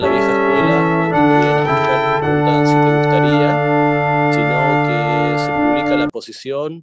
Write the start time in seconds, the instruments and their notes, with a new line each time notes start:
0.00 tuba G3, trombone C#4, horn A4, trumpet E5
0.59 tuba E3
1.09 tuba D3, trombone D4, trumpet F#5
1.65 tuba C#3, trombone E4, trumpet G5
2.21 tuba D3, trombone D4, trumpet F#5
3.31 trumpet F5
5.55 tuba D4